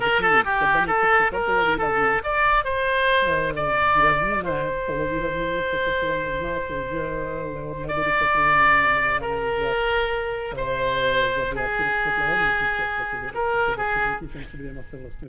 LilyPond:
\new Staff \with { instrumentName = "oboe" } { \time 4/4 \tempo 4 = 135 ais'8 a'8 g'4 a'4 ais'4 | a'4 d''4 c''2 | d''2 c''2~ | c''1~ |
c''4.~ c''16 d''2~ d''16~ | d''8. ais'2. c''16~ | c''2 gis'2~ | gis'2 ais'4 gis'4 | }